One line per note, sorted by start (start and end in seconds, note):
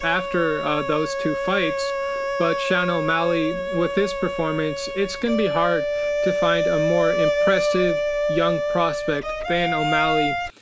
0.00 5.25 C#5
5.26 9.21 D5
9.22 9.44 D#5
9.44 10.49 F5